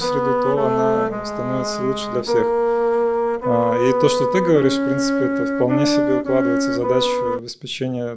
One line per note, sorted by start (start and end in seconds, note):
0.00 0.56 B3
0.56 1.10 A3
1.10 2.23 G#3
2.26 3.40 A#3
3.40 4.53 B3
4.53 5.66 C#4
5.67 6.24 D4
6.24 6.80 C#4
6.81 7.38 B3